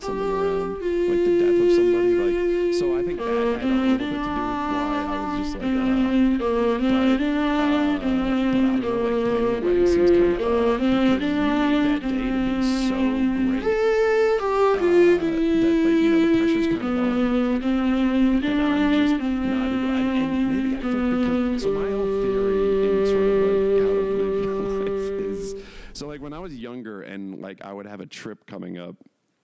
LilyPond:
\new Staff \with { instrumentName = "viola" } { \time 4/4 \tempo 4 = 75 g'4 f'2. | ais8 c'8 d'2 c'4 | ais8 c'8 d'4 c'4 ais4 | f4 ais8 c'8 d'4 c'4~ |
c'4 a'4 g'8 f'8 e'4~ | e'4 b4 c'4 d'4 | c'2 b4 g4~ | g1 | }